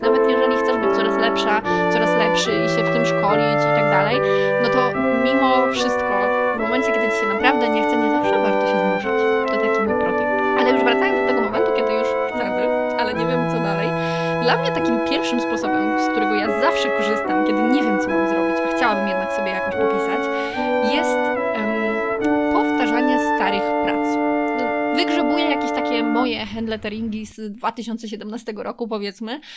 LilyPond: <<
  \new Staff \with { instrumentName = "trumpet" } { \time 4/4 \tempo 4 = 73 a'2 d''4 e''4 | f''4 d''4 e''4 d''4 | e''4 fis''4 g''4 fis''8 e''8 | d''4 e''4 fis''2 |
gis''2. fis''4 | e''4 fis''4 gis''2 | fis''4 g''8 fis''8 e''4 fis''4 | a''8 f''2.~ f''8 | }
  \new Staff \with { instrumentName = "horn" } { \time 4/4 e'2 a'8 b'8 cis''4 | d''4 b'4 c''4 b'4 | a'2 b'4 a'4~ | a'8 g'4. c''4 b'4~ |
b'1 | cis''4 b'2 cis''4~ | cis''4 b'4~ b'16 a'4.~ a'16~ | a'1 | }
  \new Staff \with { instrumentName = "trombone" } { \time 4/4 c'4 cis'4 d'4 g'4 | a'4 g'2 fis'4 | e'4 d'2 c'4 | d'2 e'4 dis'4 |
e'2. fis'4 | gis'4 fis'4 e'2 | cis'4 d'4 e'4 d'4~ | d'1 | }
  \new Staff \with { instrumentName = "tuba" } { \time 4/4 a4 g4 f4 e4 | d4 g4 c'4 b4 | cis'4 d'4 g4 a4 | b4 c'8 b8 a4 b4 |
e2 e'4 dis'4 | cis'4 dis'4 e'4 cis'4 | a4 b4 cis'4 d'4~ | d'1 | }
>>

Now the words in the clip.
Nawet jeżeli chcesz być coraz lepsza, coraz lepszy i się w tym szkolić i tak dalej, no to mimo wszystko, w momencie, kiedy ci się naprawdę nie chce, nie zawsze warto się zmuszać. To taki mój protip. Ale już wracając do tego momentu, kiedy już chcemy, ale nie wiemy co dalej. Dla mnie takim pierwszym sposobem, z którego ja zawsze korzystam, kiedy nie wiem co mam zrobić, a chciałabym jednak sobie jakoś popisać, jest um, powtarzanie starych prac wygrzebuję jakieś takie moje handletteringi z 2017 roku, powiedzmy,